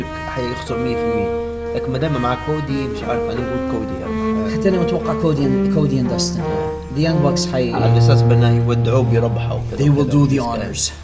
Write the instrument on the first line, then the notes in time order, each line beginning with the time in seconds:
double bass
0.00 D#4
0.66 A#3
2.02 D#4
2.69 G#3
3.03 A#3
3.38 C4
4.04 A3
4.71 A#3
5.02 A3
5.40 G3
6.06 F3
6.40 D#3
7.06 F3
7.76 A#2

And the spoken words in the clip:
لك حيخسر 100% لكن ما دام مع كودي مش عارف أنا نقول كودي يربح آه. حتى أنا متوقع كودي كودي and داستن. The Young Bucks حي على أساس بأنه يودعوه بربحه وكذا They will do the honors.